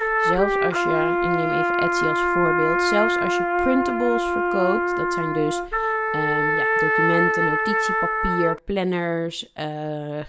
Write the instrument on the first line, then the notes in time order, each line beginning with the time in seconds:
trumpet
0.00 A4
0.37 G4
0.74 F4
5.72 A4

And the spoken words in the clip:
Zelfs als je, ik neem even Etsy als voorbeeld. Zelfs als je printables verkoopt. Dat zijn dus um, ja, documenten, notitiepapier, planners, uh,